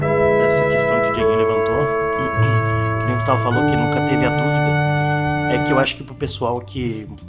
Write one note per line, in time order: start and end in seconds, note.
0.00 1.16 G#3
0.00 3.52 E4
0.00 1.17 B4
0.00 1.18 E5
1.16 2.34 A3
1.16 5.85 A4
1.16 3.50 C#5
2.35 3.53 A2
3.50 5.85 D3
3.50 5.85 D4
3.50 5.85 F#5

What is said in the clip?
dessa questão que o Dieguinho levantou, que nem o Gustavo falou que nunca teve a dúvida, é que eu acho que pro pessoal que.